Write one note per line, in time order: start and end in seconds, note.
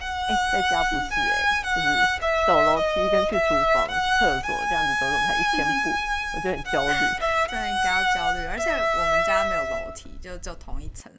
0.00 1.10 F#5
1.10 1.63 G#5
1.63 2.19 F#5
2.21 2.76 E5
2.76 3.31 D#5
3.32 3.88 E5
3.88 4.43 F#5
4.43 6.64 G#5
6.64 7.20 F#5
7.20 7.48 E5
7.48 8.57 F#5
8.57 9.96 E5